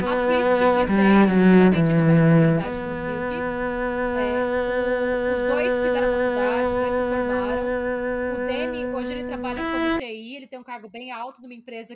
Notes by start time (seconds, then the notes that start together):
0.00 B3
0.87 G3
1.28 F#3
1.74 E3
2.62 B3
9.56 E4